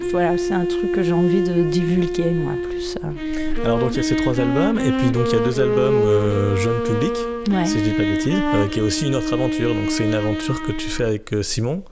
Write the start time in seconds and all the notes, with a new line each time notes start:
0.00 F4
3.16 D#4
3.56 A#3
3.95 D#4
4.35 C#4
4.76 C4
5.15 A#3
5.53 G#3
6.31 A#3
7.51 D#4
8.29 D4
8.67 D#4